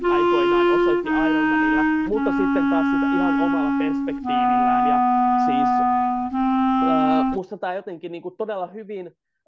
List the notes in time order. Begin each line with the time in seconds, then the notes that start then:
0.00 F4
1.02 D#4
2.12 C#4
4.21 B3
6.31 C4